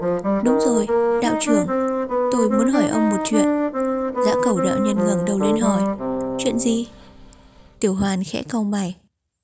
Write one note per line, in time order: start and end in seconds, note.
0.00 0.21 F3
0.23 0.43 G3
0.43 0.84 D#3
0.86 1.23 A#3
1.23 1.44 D#4
1.45 1.65 D4
1.67 2.08 C4
2.08 2.49 B3
2.49 2.69 C4
2.72 2.90 D4
2.90 3.31 D#4
3.31 3.72 D4
3.72 4.13 C4
4.14 4.54 B3
4.54 4.95 C4
4.95 5.36 F3
5.38 5.59 D3
5.60 5.97 G3
5.97 6.79 C3